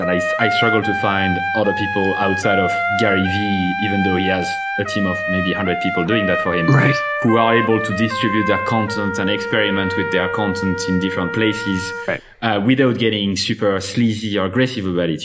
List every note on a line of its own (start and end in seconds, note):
0.00 0.39 D#5
0.39 0.79 F5
0.81 1.63 G5
1.63 2.43 G#5
2.43 3.23 F5
3.23 4.85 G5
4.85 5.64 D#5
5.64 6.05 F5
6.08 6.45 D#5
6.45 7.26 D5
7.28 7.68 C5
7.69 7.89 D5
7.89 8.10 D#5
8.10 8.87 C5
8.87 12.11 A#4